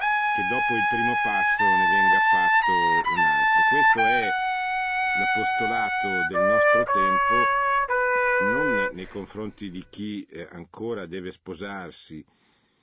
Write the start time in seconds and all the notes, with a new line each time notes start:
0.00 G#5
1.58 A5
2.62 A#5
3.04 B5
3.17 A5
3.97 G5
4.22 F#5
6.33 D5
6.87 C#5
7.88 B4